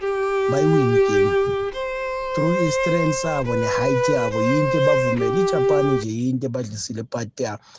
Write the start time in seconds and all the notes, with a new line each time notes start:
0.00 G4
1.73 C5
3.45 B4
4.31 C5
5.17 G4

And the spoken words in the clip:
bayiwini game through i-strength sabo ne-height yabo yinto ebavumela. Ijapan nje yinto ebadlisile but ya